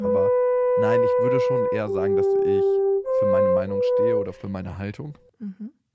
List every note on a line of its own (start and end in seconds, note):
0.00 1.84 B4
1.85 3.04 G4
3.04 3.66 C5
3.67 4.28 B4